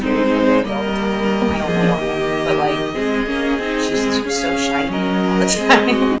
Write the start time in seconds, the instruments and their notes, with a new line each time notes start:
0.00 cello G#3, viola C4, violin D#4 C5
0.63 cello G3, viola A#3, violin A#4 D#5
1.65 cello F3, violin G#4
1.96 cello D#3, violin G4
2.93 cello G#3, viola C4, violin G#4
3.26 cello A#3, viola C#4
3.58 cello C4, viola D#4
3.90 cello G#3, viola C4
4.23 viola C#4, cello C#4, violin F5
4.88 cello F#3, violin A#4 D#5
5.55 cello G#3, viola C4, violin G#4
5.88 violin F#4